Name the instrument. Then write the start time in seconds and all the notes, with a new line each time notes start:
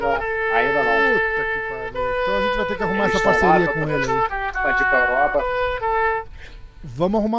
oboe
0.00 A#4
0.19 A4
1.94 B4
2.78 A4
3.88 B4
4.06 A4
4.30 G4
4.54 F#4
5.38 B4
5.81 A4